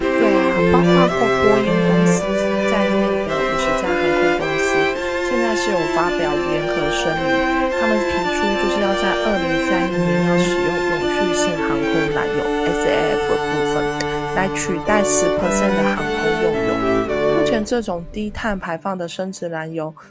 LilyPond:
<<
  \new Staff \with { instrumentName = "violin" } { \time 4/4 \tempo 4 = 109 c''4. d''8 e''4 d''4~ | d''2 e''4 f''4 | g''4 a''2. | g''2 a''2 |
g''2 a''2~ | a''4. g''8 fis''2~ | fis''2. d''4 | e''8 fis''16 g''16 fis''4 e''4 d''4 | }
  \new Staff \with { instrumentName = "violin" } { \time 4/4 g'4 a'8 b'8 c''2 | b'2 c''8 b'4. | c''2. d''4~ | d''4 c''2 d''4~ |
d''4 c''2. | d''4 a'2.~ | a'2. fis'4 | b'4 a'4. g'8 fis'4 | }
  \new Staff \with { instrumentName = "viola" } { \time 4/4 e'4 f'4 g'4 a'4 | g'2. f'4 | g'4 f'2.~ | f'4 e'4 f'2~ |
f'4 e'4 f'2~ | f'4 e'4 d'2~ | d'1~ | d'2 cis'4 a4 | }
  \new Staff \with { instrumentName = "cello" } { \time 4/4 c'4 f4 c4 f4 | g2 c'4 d'4 | e'4 f'4. e'8 d'8 c'8 | ais4 c'4 f'8 e'8 d'8 c'8 |
ais4 c'4 f4 f'4 | d'4 cis'4 d'2 | d1 | g4 a4 a,4 d4 | }
>>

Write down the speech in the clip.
对啊，包括过波音公司在内的五十家航空公司，现在是有发表联合声明，他们提出就是要在二零三零年要使用永续性航空燃油 （SAF） 的部分，来取代十 percent 的航空用油。目前这种低碳排放的生殖燃油，